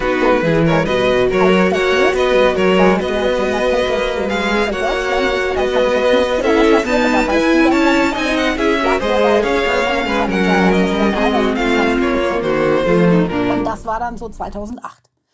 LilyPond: <<
  \new Staff \with { instrumentName = "violin" } { \time 4/4 \tempo 4 = 140 b'4. cis''8 dis''4 cis''4 | fis''4 dis''4 cis''4 dis''4~ | dis''2 f''4 fis''4~ | fis''4 dis''2 e''4 |
a''4 gis''4 a''4 gis''8 fis''8 | e''4 dis''4 f''2 | fis''4 dis''2 f''4 | cis''4 c''2 ais'4 | }
  \new Staff \with { instrumentName = "violin" } { \time 4/4 fis'4 gis'8 ais'8 b'4 ais'4 | cis''4 b'4 ais'4 b'4~ | b'2. cis''4~ | cis''4 b'2 a'4 |
b'2 cis''4 dis''4 | gis'8 ais'8 c''4 cis''4. b'8 | ais'2 gis'8 fis'8 f'4~ | f'4 fis'4 f'8 dis'8 d'4 | }
  \new Staff \with { instrumentName = "viola" } { \time 4/4 dis'4 e'4 fis'2~ | fis'1~ | fis'2 gis'4 fis'4~ | fis'2. e'4 |
b4 e'2 dis'4 | e'8 fis'8 gis'2 cis'4~ | cis'2 c'2~ | c'8 ais4. a4 ais4 | }
  \new Staff \with { instrumentName = "cello" } { \time 4/4 b4 e4 b,4 fis4 | ais4 b4 fis4 b4~ | b4 ais4 gis4 ais4~ | ais4 b2 cis'4 |
dis'4 e'4 cis'4 c'4 | cis'4 gis4 cis'8 b8 ais8 gis8 | fis4. g8 gis4 a4 | ais4 dis4 f4 ais,4 | }
>>